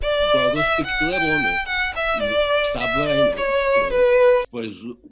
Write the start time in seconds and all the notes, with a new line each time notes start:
0.02 D5
0.55 E5
0.83 F#5
1.11 G5
1.65 F#5
1.95 E5
2.19 D5
2.80 E5
3.06 D5
3.37 C#5
3.90 B4